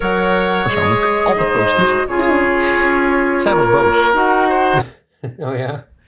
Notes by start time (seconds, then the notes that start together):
0.00 F#3 A#4 C#5 F#5
0.67 G#3 G#4 D#5
1.35 G#2 C5
1.74 F#4
2.07 C#3 F4 G#4 C#5
2.77 C#4
3.45 A#3 A#4
4.13 D#4 F#4 F#5
4.49 C5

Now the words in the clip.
Persoonlijk altijd positief. Eh. Zij was boos oh ja.